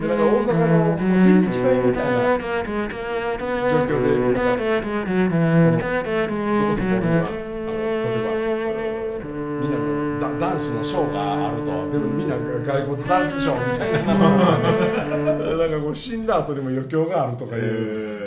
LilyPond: \new Staff \with { instrumentName = "cello" } { \time 4/4 \tempo 4 = 124 gis4 e4 fis4 b,4 | b4 ais8 gis8 ais4 b4 | b,4 b8 a8 gis8 fis8 e4 | b8 a8 gis4 fis8 e8 a4~ |
a2. d4~ | d1~ | d2. d'8 cis'8 | b8 a8 g4 a4 d4 | }